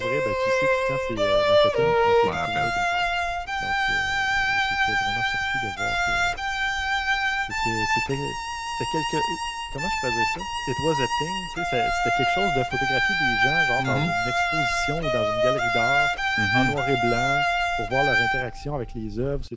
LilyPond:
\new Staff \with { instrumentName = "violin" } { \time 4/4 \tempo 4 = 104 c''2 d''4 ais'4 | f''2 g''2~ | g''2 f''4 g''4~ | g''4 a''4 ais''2~ |
ais''4 a''4 ais''2 | f''2 g''2 | f''2 dis''4 f''4 | g''4 f''2 g''4 | }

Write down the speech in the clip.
vrai, ben, tu sais, Christian, c'est euh, ma copine hmm, qui m'a fait découvrir de bord. Donc, j'étais vraiment surpris de voir que c'était, c'était, c'était quelque. Comment je pourrais dire ça? It was a thing, tu sais, c'était quelque chose de photographier des gens, genre dans mm-hmm. une exposition ou dans une galerie d'art, en mm-hmm. noir et blanc, pour voir leur interaction avec les œuvres, ces